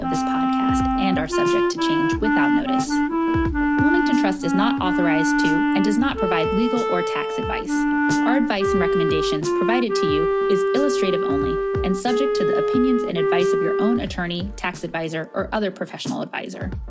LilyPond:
\new Staff \with { instrumentName = "clarinet" } { \time 4/4 \tempo 4 = 137 c'2. f'4 | e'4 d'4 c'8 d'8 e'4 | d'2 cis'4 d'4~ | d'2 a'2~ |
a'4. d'2 g'8~ | g'4. f'4 g'4.~ | g'2.~ g'8 gis'8~ | gis'2 g'2 | }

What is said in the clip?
of this podcast and are subject to change without notice. Wilmington Trust is not authorized to and does not provide legal or tax advice. Our advice and recommendations provided to you is illustrative only and subject to the opinions and advice of your own attorney, tax advisor, or other professional advisor.